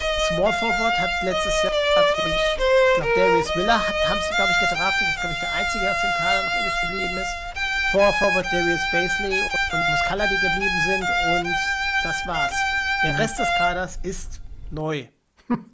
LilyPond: \new Staff \with { instrumentName = "violin" } { \time 4/4 \tempo 4 = 139 dis''4 f''2 dis''4 | d''4 dis''4 c''4 ais'4 | dis''2 f''4 g''4 | f''1~ |
f''4. g''4 gis''4 g''8~ | g''4. gis''8 g''8 f''4 g''8~ | g''8 gis''4 f''4 g''4.~ | g''8 f''8 g''2 f''4 | }